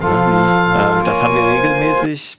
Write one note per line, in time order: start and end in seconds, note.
0.00 1.00 F3
0.00 2.06 F4
0.00 1.03 A4
0.00 1.03 F5
1.00 2.04 A#3
1.00 1.55 C#5
1.00 2.06 G#5
1.55 2.06 C5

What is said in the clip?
Ne? Mhm. Äh, das haben wir regelmäßig.